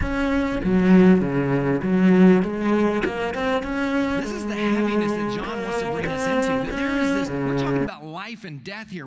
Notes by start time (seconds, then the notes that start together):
0.00 C#4
0.63 F#3
1.20 C#3
1.82 F#3
2.42 G#3
3.05 A#3
3.34 C4
3.63 C#4
4.23 G#3
5.43 A#3
6.06 C4
6.71 C#4
7.27 C#3